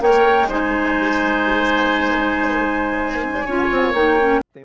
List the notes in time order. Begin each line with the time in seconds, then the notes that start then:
0.00 A#3 A#4 C#5 G5
0.48 G#3 D#4 C5 G#5
3.45 C#4 F4 C#5
3.71 C4
3.93 A#3 D#4 G5
4.19 C#4